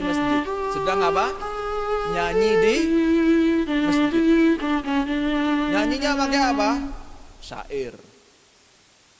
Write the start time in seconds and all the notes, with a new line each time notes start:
0.00 D4
0.45 G4
1.40 G#4
2.30 A4
2.75 E4
3.66 D4
4.11 E4
4.60 D4
4.83 C#4
5.06 D4
5.99 C#4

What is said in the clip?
masjid. Sedang apa? Nyanyi di masjid. Nyanyinya pakai apa? Syair.